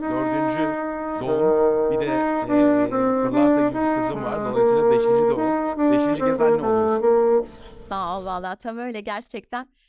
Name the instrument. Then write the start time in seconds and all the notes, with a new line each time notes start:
bassoon
0.00 D#4
1.25 D#3
2.05 D#4
2.47 D4
2.90 C4
3.31 D4
3.73 D#4
4.13 G#3
4.53 A#3
5.35 D#4
5.76 D4
6.19 C4
6.37 A#3
6.61 A3
7.00 A#3